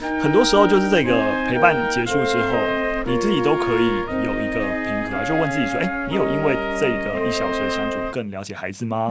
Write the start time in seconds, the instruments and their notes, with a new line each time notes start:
0.00 viola D#4, tuba D#4, oboe A#4, trumpet G5
0.52 tuba D4
1.02 tuba C4, oboe C5, trumpet G#5
1.53 tuba A#3, oboe A#4, trumpet G5
2.04 tuba A3, viola C4, oboe C5, trumpet F5
2.52 trumpet D#5
3.05 tuba A#3, viola F4, oboe A#4, trumpet C#5
4.06 tuba C4, viola D#4, trumpet D#5
4.61 oboe G#4
5.11 viola C#4, tuba C#4, trumpet F5
6.09 tuba G3, oboe A#4, trumpet D#5
7.11 tuba A3, viola C4, oboe C5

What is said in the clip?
很多时候就是这个陪伴结束之后。你自己都可以有一个平和啊，就问自己说：哎，你有因为这个一小时的相处更了解孩子吗？